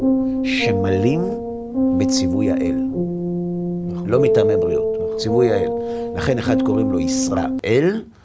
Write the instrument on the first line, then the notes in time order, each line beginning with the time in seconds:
tuba
0.00 C4
0.59 A#3
1.73 C4
2.94 F3
4.13 A3
5.26 A#3
6.44 C4